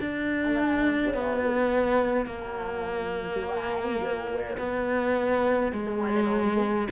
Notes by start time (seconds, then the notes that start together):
0.00 D4
1.13 B3
2.26 A#3
4.57 B3
5.72 G#3